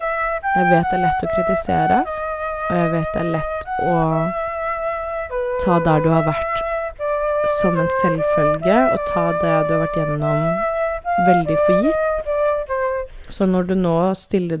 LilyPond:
\new Staff \with { instrumentName = "flute" } { \time 4/4 \tempo 4 = 147 e''4 g''4 fis''4 e''4 | fis''4 dis''2.~ | dis''4 fis''4 e''2~ | e''4 b'2 e''4~ |
e''4 d''2 c''4 | d''4 e''4 d''2~ | d''4 e''2 f''4 | d''4 dis''4 d''4 c''4 | }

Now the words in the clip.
Jeg vet det er lett å kritisere, og jeg vet det er lett å ta der du har vært, som en selvfølge, og ta det du har vært gjennom, veldig for gitt. Så når du nå stiller